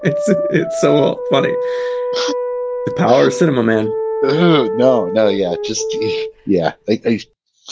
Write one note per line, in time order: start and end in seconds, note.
0.00 0.57 D5
0.58 1.15 E5
1.15 3.71 B4
3.71 5.42 A4
5.44 5.73 G#4
5.76 6.33 A4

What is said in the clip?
It's, it's so funny. The power of cinema, man. Ugh, no, no, yeah, just yeah. I, I,